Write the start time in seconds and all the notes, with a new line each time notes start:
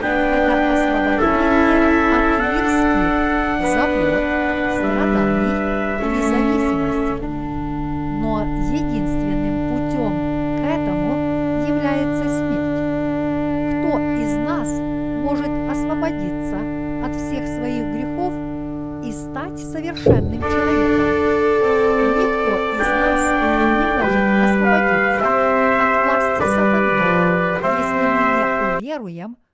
0.00 B3 D4 B4 G5
1.17 E4 A4 E5
1.23 C#4
2.39 D4 F#5
3.59 B3 B4
4.79 G3 E5
5.99 A3 C#4 A4
7.18 D3 D4 F#5
20.40 D4 A4 D5
21.59 C4
22.78 B3 D4 G5
23.40 A3
24.00 G3 G4 B4
24.63 F5
25.20 C4 C5 E5
26.39 G3 B4 D5
26.98 F3
27.62 C4 C5 E5